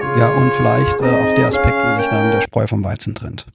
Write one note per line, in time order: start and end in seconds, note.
0.00 1.00 C#3
0.00 0.99 F4
0.00 1.99 G#4
0.00 0.98 C#5
1.00 1.49 C4
1.00 1.50 D#4
1.00 1.50 D#5
1.50 2.45 C#4
1.50 1.96 C#4
1.50 1.98 F5
1.96 2.45 A#3
1.96 2.45 A#4
1.96 2.45 G5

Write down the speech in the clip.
Ja, und vielleicht äh, auch der Aspekt, wo sich dann der Spreu vom Weizen trennt.